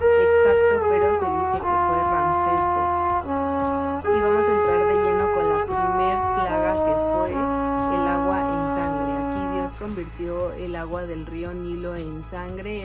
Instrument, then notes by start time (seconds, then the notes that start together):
trombone
0.00 A#4
0.81 G#4
1.21 F#4
1.62 F4
3.24 C#4
4.04 G#4
5.67 F#4
6.48 D#4
7.29 C#4